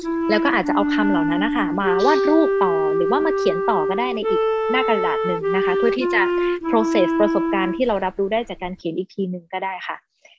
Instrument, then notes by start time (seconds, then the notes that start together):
clarinet
0.00 E4
0.61 D4
1.81 G4
4.21 A4
5.41 G4
5.97 F4
6.61 E4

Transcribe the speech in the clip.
แล้วก็อาจจะเอาคำเหล่านั้นนะคะมาวาดรูปต่อหรือว่ามาเขียนต่อก็ได้ในอีกหน้ากระดาษหนึ่งนะคะ เพื่อที่จะ process ประสบการณ์ที่เรารับรู้ได้จากการเขียนอีกทีหนึ่งก็ได้ค่ะ